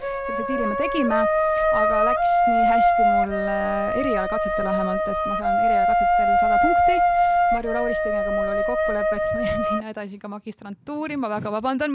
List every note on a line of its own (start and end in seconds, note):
0.00 1.08 C#5
1.08 2.16 D#5
2.16 3.25 F5
3.28 5.41 D#5
5.41 7.60 F5
7.63 9.80 D#5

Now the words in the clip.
sellise diili me tegime, aga läks nii hästi mul äh, erialakatsetel vähemalt, et ma saan erialakatsetel sada punkti. Marju Lauristiniga mul oli kokkulepe, et ma jään sinna edasi ka magistrantuuri, ma väga vabandan